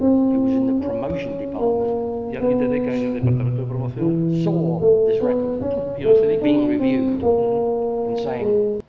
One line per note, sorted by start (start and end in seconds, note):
0.00 0.80 C4
0.80 1.59 C#4
1.59 2.39 A#3
2.40 3.20 B3
3.22 3.97 B2
3.97 4.77 E3
4.80 5.20 A3
5.20 5.60 B3
5.60 6.00 C#4
6.04 6.41 A3
6.41 6.79 D4
6.79 7.19 C4
7.22 8.40 A#3
8.40 8.80 G#3